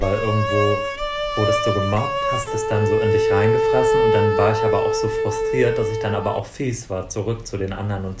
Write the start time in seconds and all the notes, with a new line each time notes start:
0.02 C#5
0.97 D5
1.97 C#5
2.46 A4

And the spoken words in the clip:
weil irgendwo wurdest du gemobbt, hast es dann so in dich reingefressen und dann war ich aber auch so frustriert, dass ich dann aber auch fies war, zurück zu den anderen und